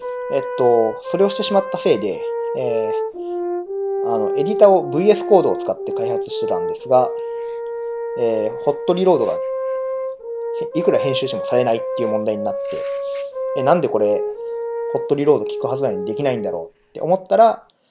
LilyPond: \new Staff \with { instrumentName = "horn" } { \time 4/4 \tempo 4 = 115 b'2 c''2 | ais'4 a'4 f'4 g'4~ | g'4 f'2 g'4 | a'4 ais'2.~ |
ais'4. c''2 ais'8~ | ais'8 c''4 cis''4 c''4 cis''8~ | cis''4. c''4 gis'4 ais'8~ | ais'4 gis'2. | }